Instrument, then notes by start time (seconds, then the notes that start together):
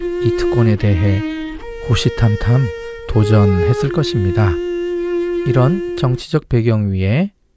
viola
0.00 F4
0.78 D#4
1.61 A#4
3.12 G#4
3.86 F4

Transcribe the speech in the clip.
이 특권에 대해 호시탐탐 도전했을 것입니다. 이런 정치적 배경 위에